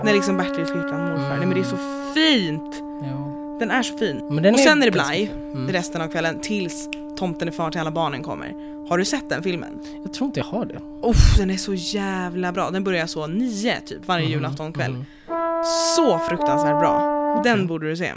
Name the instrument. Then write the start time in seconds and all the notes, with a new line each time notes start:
trombone
0.00 C#4
2.17 D4
15.28 E4
16.37 D4